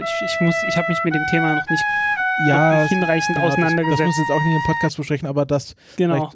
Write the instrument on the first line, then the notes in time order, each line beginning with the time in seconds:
trumpet
0.00 E5
1.10 F#5
1.66 G#5
2.16 F#5
2.70 G#5
3.82 A#5